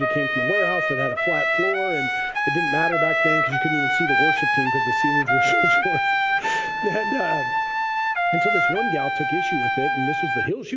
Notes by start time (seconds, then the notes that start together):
0.00 D#5
1.15 E5
1.73 F#5
2.34 G#5
2.91 E5
3.51 F#5
4.08 G5
4.36 G#5
4.65 A5
5.27 F5
5.82 G5
6.42 A5
8.15 F5
8.74 G5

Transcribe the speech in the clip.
you came from the warehouse that had a flat floor, and it didn't matter back then because you couldn't even see the worship team because the ceilings were so short. and, uh, and so this one gal took issue with it, and this was the hill she